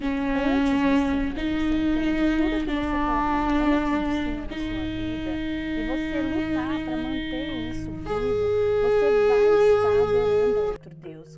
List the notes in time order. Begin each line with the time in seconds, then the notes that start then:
0.00 C#4
1.36 D#4
2.67 D4
4.50 D#4
8.06 G#4